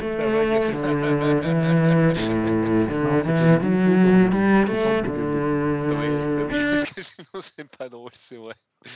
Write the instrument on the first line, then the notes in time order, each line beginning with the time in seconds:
cello
0.00 A3
0.73 D3
1.44 E3
2.16 A2
2.89 D3
3.24 E3
3.60 F#3
4.31 G3
4.67 A3
5.06 D3
6.49 D4